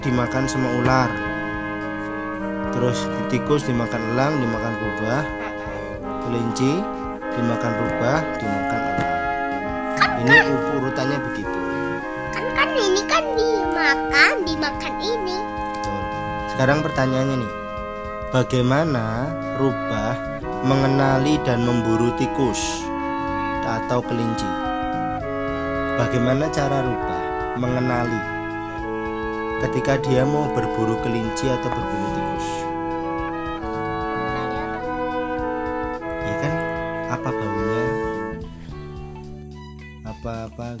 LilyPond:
<<
  \new Staff \with { instrumentName = "flute" } { \time 4/4 \tempo 4 = 50 c''4. cis''8 dis''4 c''4~ | c''4 gis'4 dis''4 f''4 | dis''4 gis''2 g''4 | gis''2 dis''2 |
e''4 fis''4 gis''4 a''4 | gis''8 fis''8 e''4 fis''4 gis''4~ | gis''4 fis''4 gis''2 | fis''2 e''4 cis''4 | }
  \new Staff \with { instrumentName = "oboe" } { \time 4/4 gis'2 ais'4 gis'4~ | gis'4 dis'4 gis'2~ | gis'4. ais'8 c''4 ais'4 | c''1 |
cis''4 b'2 cis''4 | dis''4 cis''4 b'8 a'8 gis'4 | cis''4 b'2~ b'8 cis''16 dis''16 | cis''4 b'8 a'8 gis'4 a'4 | }
  \new Staff \with { instrumentName = "clarinet" } { \time 4/4 dis'1~ | dis'4 c'4 dis'4 cis'4 | c'8 cis'8 dis'8 f'8 dis'2~ | dis'2 gis'2~ |
gis'4 fis'4 e'2 | dis'4 gis'4 fis'4 e'4~ | e'4 dis'4 e'2~ | e'4 dis'4 e'2 | }
  \new Staff \with { instrumentName = "bassoon" } { \time 4/4 gis,4 gis4 g4 gis4 | gis,4 gis4 c'4 cis'4 | gis8 ais8 c'8 cis'8 dis'4 dis4 | gis1 |
cis'4 dis'4 e'8 dis'8 cis'4 | c'4 cis'4 dis'4 e'4 | a2 gis8 fis8 e4 | a4 b4 e4 a4 | }
>>